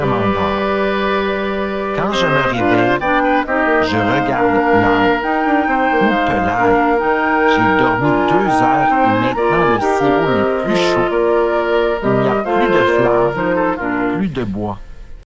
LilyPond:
<<
  \new Staff \with { instrumentName = "flute" } { \time 4/4 \tempo 4 = 135 d''1~ | d''8. dis''4 f''4 g''4 dis''16~ | dis''8. f''2. g''16~ | g''4.~ g''16 f''2 g''16~ |
g''2 gis''4 g''4~ | g''8 gis''8 ais''8 gis''8 g''8 f''8 dis''4~ | dis''4 d''2 dis''4 | f''8 c''8 d''4 c''4 ais'4 | }
  \new Staff \with { instrumentName = "oboe" } { \time 4/4 b'1~ | b'8. c''4 b'8 c''8 d''8 b'8 g'16~ | g'8. c''4 ais'2~ ais'16~ | ais'8. c''2 ais'4~ ais'16~ |
ais'1 | c''4 d''4 ais'2 | a'4 ais'2. | c''4. ais'4 a'8 f'4 | }
  \new Staff \with { instrumentName = "clarinet" } { \time 4/4 g'1~ | g'4.~ g'16 f'4 d'4 dis'16~ | dis'4.~ dis'16 d'2 dis'16~ | dis'2~ dis'8. d'4 dis'16~ |
dis'2 f'4 dis'4~ | dis'4 f'4 g'2 | f'2. g'4 | f'2 dis'4 d'4 | }
  \new Staff \with { instrumentName = "bassoon" } { \time 4/4 g1~ | g8. c'4 d'4 b4 c'16~ | c'16 ais8 gis4 ais2 dis'16~ | dis'16 d'8 c'8 ais8 gis4 ais4 dis16~ |
dis2 d'4 dis'4 | c'4 ais4 dis'8 d'8 c'4 | f4 ais2 g4 | a4 ais4 f4 ais,4 | }
>>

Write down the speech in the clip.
m'endors. Quand je me réveille, je regarde l'heure. Où pelaille? J'ai dormi deux heures et maintenant le sirop n'est plus chaud. Il n'y a plus de flamme, plus de bois.